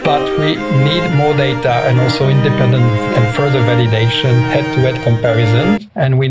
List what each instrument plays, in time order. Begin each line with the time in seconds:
0.00 cello C4, viola D#4, violin G4 D#5
0.28 cello A#3
0.54 cello G#3, violin C5 F5
1.09 cello A#3, viola D4, violin A#4
1.67 cello D#3, viola D#4, violin G5
1.92 viola D4, violin F5
2.20 cello G3, viola D#4, violin D#5
2.75 cello G#3, violin C5 F5
3.29 cello A#3, viola D4, violin A#4
3.84 cello D#3, viola D#4, violin G5
5.24 cello A#3, viola D4, violin F5
5.52 violin G#4